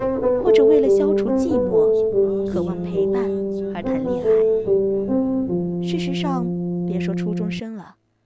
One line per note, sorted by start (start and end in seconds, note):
0.00 0.19 C4
0.22 0.43 B3
0.45 0.84 A3
0.84 1.26 G3
1.27 1.48 C4
1.50 1.70 B3
1.70 2.12 A3
2.12 2.53 G3
2.53 2.93 F3
2.93 3.78 G3
3.83 4.04 C4
4.04 4.23 B3
4.23 4.65 A3
4.65 5.08 G3
5.08 5.48 C4
5.48 7.59 F3